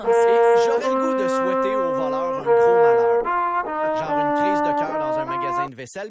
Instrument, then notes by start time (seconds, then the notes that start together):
trombone
0.03 A#3
0.81 C4
2.44 A#3
3.24 F4
3.65 D#4
4.07 D4
4.89 D#4
5.27 F4